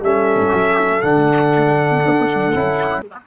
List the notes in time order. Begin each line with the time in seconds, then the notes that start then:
0.00 G3 C#4 A4 E5
0.53 F#3
1.01 D3 D4 F#5
2.03 D4
2.54 C#4 E4